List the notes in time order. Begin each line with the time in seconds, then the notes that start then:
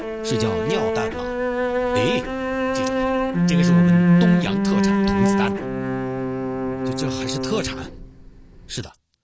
0.00 A3
1.13 B3
2.25 C4
3.33 F3
4.45 G3
5.60 C3